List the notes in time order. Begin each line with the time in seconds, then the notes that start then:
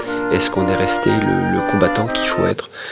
0.00 A#2 D4 F4 A#4
0.53 D4 F4 A#4 F5
1.02 D#4 G5
1.52 B3 D4 D5
1.81 F5
2.04 C4 D#4 G4 D#5
2.27 F4 A4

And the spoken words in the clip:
Est-ce qu'on est resté le, combattant qu'il faut être